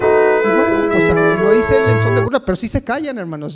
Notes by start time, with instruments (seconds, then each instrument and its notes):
0.00 tuba A3, trombone D#4, horn F#4, trumpet B4
0.43 trombone E4, horn E4
0.69 tuba G#3
0.90 tuba E3, horn G#4, trumpet E5
1.15 trumpet D5
1.36 tuba A3, horn A4, trumpet C#5
1.84 tuba A2
2.05 horn G4